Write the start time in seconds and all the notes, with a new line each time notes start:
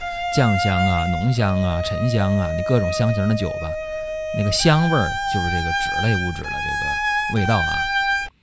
0.00 F5
1.37 D#5
4.58 G5
6.44 G#5
7.35 G5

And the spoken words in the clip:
酱香啊、浓香啊、沉香啊，你各种香型的酒吧，那个香味儿就是这个酯类物质的这个味道啊。